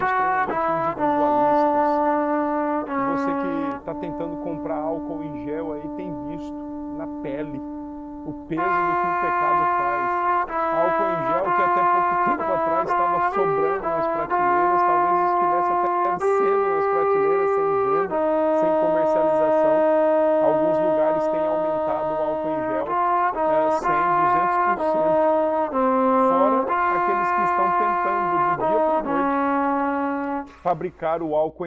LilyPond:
\new Staff \with { instrumentName = "trombone" } { \time 4/4 \tempo 4 = 63 fis'8 e'8 d'2 cis'4 | d'1~ | d'4 f'2 e'4 | f'4 e'8 f'8 g'8 e'8 f'4~ |
f'4 g'2 dis'4~ | dis'1 | f'8 dis'8 f'4 dis'4 c'4 | f'2 dis'8 cis'4. | }